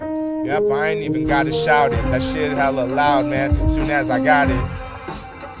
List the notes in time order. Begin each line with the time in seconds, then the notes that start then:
0.00 D#4
0.51 G#3
1.05 D#3
1.50 A#3
2.02 C4
3.05 D4
3.58 D#4
4.09 C4